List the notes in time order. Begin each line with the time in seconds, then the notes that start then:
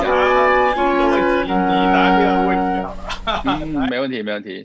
0.00 B3 F#4 D5
0.06 G#5
0.75 C#4 F4 C#5
1.10 B4
1.45 F#3 C#4 A#4 F#5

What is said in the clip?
我答第一个问题，你答第二个问题好了。嗯，没问题，没问题。